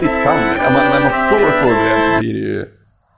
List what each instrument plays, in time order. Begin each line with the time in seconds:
0.00 bassoon C4, cello E4, oboe A4, trumpet E5
0.27 trumpet F#5
0.55 bassoon B3, cello D4, oboe G4, trumpet G5
1.09 cello C4, bassoon C4, trumpet E5
1.39 bassoon B3, cello D4
1.65 bassoon A3, cello E4, oboe C5, trumpet A5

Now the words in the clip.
riktigt kan det. Om man, är man för förberedd så blir det ju